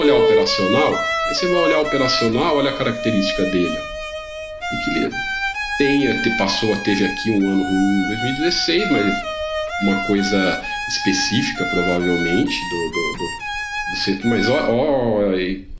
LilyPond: \new Staff \with { instrumentName = "violin" } { \time 4/4 \tempo 4 = 130 a'4 cis''4 e''4 cis''4 | e''4 dis''2.~ | dis''2 f''4 g''4 | gis''4 g''4 gis''2 |
fis''2. f''4 | dis''4 f''4 fis''4 gis''4~ | gis''4 f''4 fis''4 ais''4 | c'''8 ais''8 gis''4.~ gis''16 fis''4~ fis''16 | }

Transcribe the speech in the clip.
olhar operacional? Aí você vai olhar operacional, olha a característica dele. Ó. E que ele tenha, te, passou, teve aqui um ano ruim em 2016, mas uma coisa específica, provavelmente, do, do, do, do setor. Mas ó, ó,